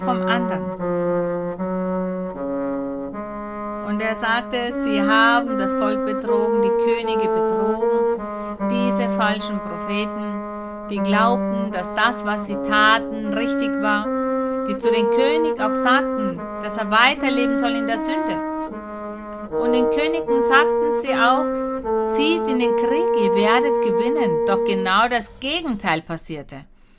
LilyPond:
\new Staff \with { instrumentName = "bassoon" } { \time 4/4 \tempo 4 = 77 fis4 f4 fis4 cis4 | gis2 cis'4 c'4 | ais4 a4 ais8 gis8 g4 | gis2 g4 gis4 |
cis4 cis'4 c'4 ais4 | c'4 gis4 cis'4 dis'4 | gis4 dis4 ais4 c'4 | a4 ais2. | }